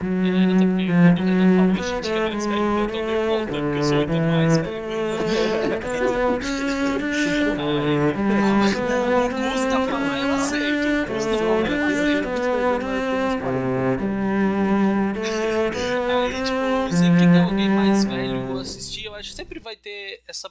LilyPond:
\new Staff \with { instrumentName = "cello" } { \time 4/4 \tempo 4 = 103 fis4. f8 fis4 b8 a8 | gis4 a4 d4 e4 | a2 b4 cis'4 | d'4 d4 g4 b4 |
c'4 cis'4 d'4 a4 | d'4 b4 c'4 c4 | g2 a4 b4 | c'4 f4 g4 c4 | }